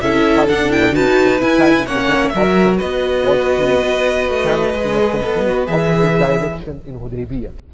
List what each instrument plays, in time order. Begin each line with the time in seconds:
0.00 cello C#4, viola E4, violin A4 E5
0.48 viola D4, cello D4, violin F#5
0.70 viola E4, violin G5
0.92 cello D#4, viola F#4, violin B4 A5
1.40 viola E4, cello E4, violin G#5
1.86 cello A#3, viola C#4, violin C#5 F#5
2.28 cello F#3, viola F#4, violin E5
2.35 violin A#4
2.77 cello B3, violin B4 D#5
4.29 cello A3
4.73 cello G#3, viola G#4
5.22 cello B3, viola A4
5.46 viola F#4
5.66 cello E3, viola G#4, violin E5